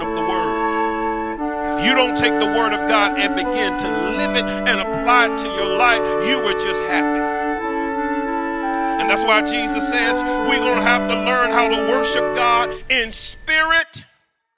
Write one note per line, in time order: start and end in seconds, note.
0.00 1.36 A3
0.00 1.38 E4
0.00 1.36 C#5
0.00 1.38 A5
1.36 2.05 D4
1.36 4.84 D4
1.36 3.43 A4
1.36 4.12 F#5
2.05 2.74 D3
2.75 3.09 D4
3.09 3.42 C#4
3.42 3.77 B3
3.42 4.81 B4
3.81 4.14 A3
4.12 4.81 G3
4.12 5.16 E5
4.81 5.50 A3
4.81 5.53 C#4
4.81 10.00 A4
5.17 6.90 D5
5.53 6.87 D3
5.53 6.91 F#4
6.87 7.56 D4
6.87 7.59 F#5
7.56 8.97 C#4
7.56 7.91 E4
7.56 8.61 A5
7.93 8.25 D4
8.25 9.28 E4
8.61 9.30 G5
8.97 9.32 A3
9.31 11.38 D4
9.31 9.65 D4
9.31 10.69 F#5
9.65 9.98 C#4
9.98 10.32 B3
9.98 11.38 B4
10.37 10.71 A3
10.69 11.38 G3
10.69 11.72 E5
11.38 12.06 A3
11.38 12.09 C#4
11.38 12.78 A4
11.73 12.77 D5
12.06 12.75 D3
12.06 12.79 F#4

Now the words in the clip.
of the Word. If you don't take the Word of God and begin to live it and apply it to your life, you were just happy. And that's why Jesus says we're going to have to learn how to worship God in spirit